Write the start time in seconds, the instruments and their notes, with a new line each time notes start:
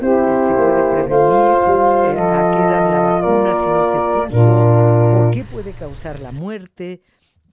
0.00 tuba C4, horn E4, saxophone G4, flute C5
0.56 tuba A#3
1.07 tuba A3, horn F4, saxophone C5, flute F5
1.65 tuba G3
2.14 tuba F3, saxophone A4, flute D#5
3.20 tuba A#3, saxophone A#4, flute D5
4.29 tuba A#2, horn D4, saxophone F4, flute A#4